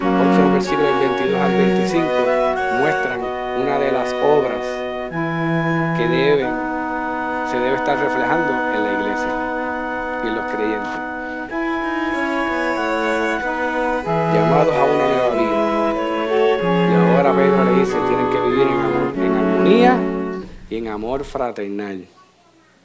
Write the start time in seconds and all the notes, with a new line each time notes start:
0.00 F#3 A#3 C#4 F#4
0.63 A#3 C#4 F#4 C#5
1.26 F#3 F#4 A#4
1.88 B4 D#5
1.94 B3
2.25 E5
2.54 A#3 C#5 F#5
3.18 B3 B4 D#5
5.10 E3 E4 G#5
6.38 B3 D#4 F#5
11.48 E4 G#5
11.83 D#4
12.11 C#4 C#5
12.47 B3
12.76 A3 F#5
13.40 B3 D#4 B4
14.02 E3 G#4 E5
14.67 B3 F#4 D#5
15.30 G#3 E4 E5
15.95 A3 C#5
16.27 F#4 A4
16.58 F3 C#4 G#4
16.91 B4
17.23 F#3 F#4 A4
17.85 B2 D4 G#4
18.49 C#3 C#4 F4
18.85 B3
19.11 F#3 A3 C#4 F#4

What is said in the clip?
próximos versículos del 22 al 25 muestran una de las obras que deben, se debe estar reflejando en la iglesia y en los creyentes. Llamados a una nueva vida. Y ahora Pedro le dice, tienen que vivir en, en armonía y en amor fraternal.